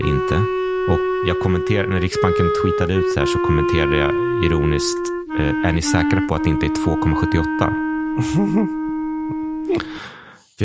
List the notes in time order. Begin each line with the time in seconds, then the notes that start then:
0.00 F#4
2.11 G#4
2.91 F#4
3.16 F4
5.26 D#4
5.81 D4
6.31 D#4